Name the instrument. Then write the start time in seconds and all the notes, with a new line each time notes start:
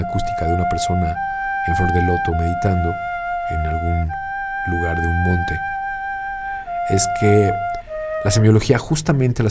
flute
0.00 F5
1.14 G5
2.31 F5
4.08 G5
6.65 F5
7.86 D#5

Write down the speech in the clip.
acústica de una persona en flor de loto meditando en algún lugar de un monte es que la semiología, justamente la